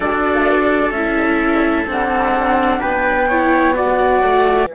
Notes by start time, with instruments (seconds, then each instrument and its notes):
0.00 cello D4, viola F#4, trumpet A4, flute D5
0.90 cello C#4, flute E5
0.96 viola E4
1.86 cello C4, viola D4, flute F#5
2.80 cello B3, trumpet B4, flute G5
3.28 viola E4, trumpet C#5
3.74 viola F#4, trumpet D5, flute F#5
4.22 cello A3